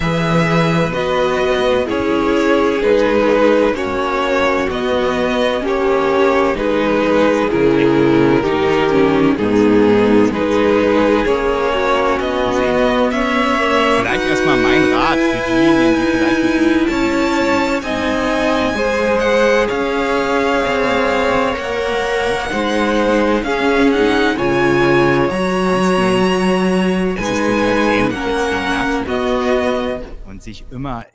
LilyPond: <<
  \new Staff \with { instrumentName = "violin" } { \time 4/4 \tempo 4 = 64 e''4 dis''4 cis''4 b'4 | cis''4 dis''4 cis''4 b'4 | ais'2 gis'4 b'4 | cis''4 dis''4 e''4 fis''4 |
gis''2 a''4 gis''4~ | gis''8 fis''8 f''2 fis''4~ | fis''4 f''8 fis''8 gis''4 ais''4~ | ais''4 gis''4 fis''4 dis''4 | }
  \new Staff \with { instrumentName = "violin" } { \time 4/4 b'2 gis'2 | fis'2 g'4 gis'4~ | gis'4 g'4 dis'4 gis'4~ | gis'8 fis'4. cis''4 b'4~ |
b'2 cis''4 dis''4 | c''4 cis''2. | c''4 gis'4 cis''2~ | cis''4 b'4 ais'4 fis'4 | }
  \new Staff \with { instrumentName = "viola" } { \time 4/4 gis'4 fis'4 e'4 dis'4 | cis'4 b4 cis'4 dis'4 | e'4 dis'8 cis'8 b4 dis'4 | cis'4. b4 ais8 fis'4 |
e'2. dis'4 | gis'2. ais'4 | dis'4 cis'8 dis'8 f'4 fis'4~ | fis'4 dis'4 cis'4 b4 | }
  \new Staff \with { instrumentName = "cello" } { \time 4/4 e4 b4 cis'4 gis4 | ais4 b4 ais4 gis4 | cis4 dis4 gis,4 gis4 | ais4 b4 cis'4 dis'4 |
e'4 dis'4 cis'4 c'4 | gis4 cis'4 c'4 ais4 | gis4 cis'4 cis4 fis4~ | fis4 gis4 ais4 b4 | }
>>